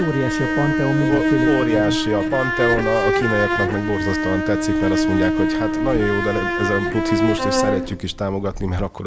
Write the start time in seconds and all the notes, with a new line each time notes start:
0.00 D#4
2.31 F4
2.79 G4
3.21 F4
3.72 D#4
5.99 F4
6.93 E4
7.38 C4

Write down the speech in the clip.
óriási a Panteon mindenféle. Óriási a Panteon, a, kínaiaknak meg borzasztóan tetszik, mert azt mondják, hogy hát nagyon jó, de ez a buddhizmust is szeretjük is támogatni, mert akkor